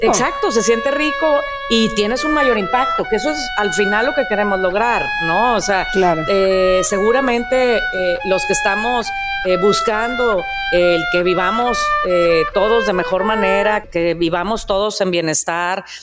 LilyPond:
\new Staff \with { instrumentName = "oboe" } { \time 4/4 \tempo 4 = 139 cis''1~ | cis''4 d''4 e''4 fis''4~ | fis''2. gis''4~ | gis''4 fis''4 e''4 dis''4 |
cis''4 fis''2 gis''4~ | gis''4 g''4 e''4 f''4 | g''4 f''4 e''4 d''4 | e''8 d''8 c''4 b'8 a'4. | }